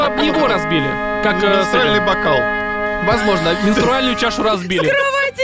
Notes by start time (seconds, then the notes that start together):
0.00 G#3 C4 G#4 D#5